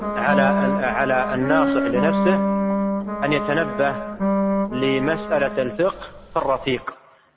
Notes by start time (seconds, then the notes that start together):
0.00 G#3
0.26 G3
0.84 G#3
1.39 C#4
1.93 G3
3.05 G#3
4.19 G3
4.69 G#3